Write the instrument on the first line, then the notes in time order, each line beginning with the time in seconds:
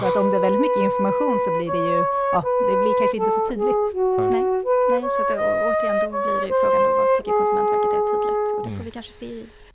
saxophone
0.00 B4
1.64 C#5
2.42 B4
3.14 A4
3.54 G#4
3.91 F#4
4.63 B4
4.99 C#5
5.35 D#5
6.09 C#5
6.48 C5
7.23 G#4